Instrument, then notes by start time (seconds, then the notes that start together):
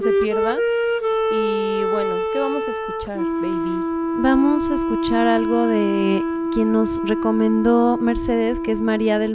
clarinet
0.00 G4
0.28 A4
0.54 A#4
1.01 A4
3.14 E4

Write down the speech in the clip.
se pierda. Y bueno, ¿qué vamos a escuchar, baby? Vamos a escuchar algo de quien nos recomendó Mercedes, que es María del